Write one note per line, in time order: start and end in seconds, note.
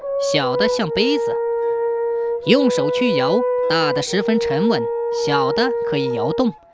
0.00 0.40 C#5
0.40 0.80 B4
0.80 2.42 A#4
2.42 4.06 B4
4.07 6.54 A#4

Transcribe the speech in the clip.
小的像杯子。用手去摇，大的十分沉稳，小的可以摇动，